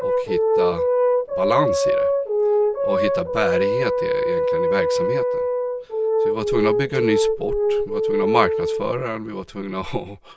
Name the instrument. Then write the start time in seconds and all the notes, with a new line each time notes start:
horn
0.00 B4
0.26 A4
0.75 B4
1.27 C#5
2.26 G#4
2.74 C#5
3.25 B4
5.89 A4
6.38 G#4
6.90 A4
7.38 G#4
7.87 A4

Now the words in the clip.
att hitta balans i det. Och hitta bärighet i, egentligen i verksamheten. Så vi var tvungna att bygga en ny sport. Vi var tvungna att marknadsföra den. Vi var tvungna att